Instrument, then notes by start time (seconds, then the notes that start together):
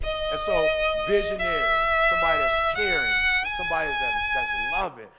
violin
0.03 D#5
1.38 E5
2.75 F#5
3.44 G#5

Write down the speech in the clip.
And so, visionary, somebody that's caring, somebody that, that's loving.